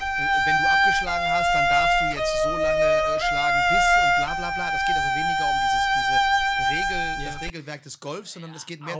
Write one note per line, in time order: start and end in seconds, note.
0.00 1.06 G5
1.06 2.13 F5
2.16 3.20 D#5
3.20 4.26 F5
4.26 7.48 G5